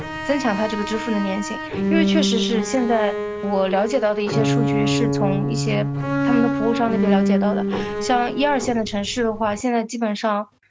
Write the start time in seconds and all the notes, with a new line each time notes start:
0.00 D#4
1.74 G3
2.57 G#3
4.31 C#3
6.00 C#4
6.86 G3
7.75 G#3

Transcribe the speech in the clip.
增强它这个支付的粘性，因为确实是现在我了解到的一些数据是从一些他们的服务商那边了解到的，像一二线的城市的话，现在基本上